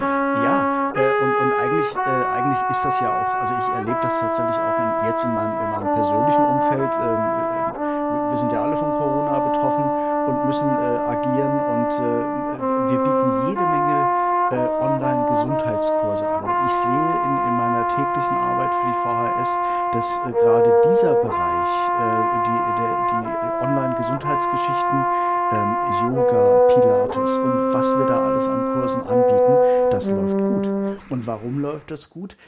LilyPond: \new Staff \with { instrumentName = "trombone" } { \time 4/4 \tempo 4 = 62 cis'4 gis'4 fis'2 | e'2 d'4 e'4 | d'1~ | d'4 c'4 f'4 dis'8 d'8 |
dis'4 f'2.~ | f'4 ais4 f'2 | e'4 f'2 b4 | c'2 b4 g4 | }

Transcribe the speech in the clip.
Ja, äh, und, und eigentlich, äh, eigentlich ist das ja auch, also ich erlebe das tatsächlich auch in, jetzt in meinem, in meinem persönlichen Umfeld. Ähm, äh, wir sind ja alle von Corona betroffen und müssen äh, agieren und äh, wir bieten jede Menge äh, Online-Gesundheitskurse an. Und ich sehe in, in meiner täglichen Arbeit für die VHS, dass äh, gerade dieser Bereich, äh, die, der, die Online-Gesundheitsgeschichten, ähm, Yoga, Pilates und was wir da alles an Kursen anbieten, das läuft gut. Und warum läuft das gut?